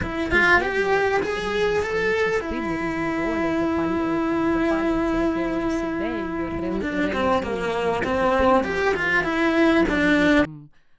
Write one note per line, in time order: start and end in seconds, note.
0.02 0.31 E4
0.31 0.60 F4
0.60 1.21 G4
1.22 1.82 G#4
1.83 2.40 A4
2.40 6.80 E4
6.81 7.11 D4
7.12 7.42 C4
7.42 8.03 A#3
8.03 8.64 C4
8.64 8.94 G4
8.94 9.23 F4
9.23 9.84 E4
9.88 10.45 D4